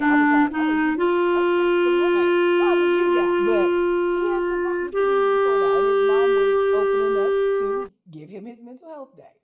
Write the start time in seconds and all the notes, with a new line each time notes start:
0.00 D4
0.50 D#4
0.96 F4
4.92 G4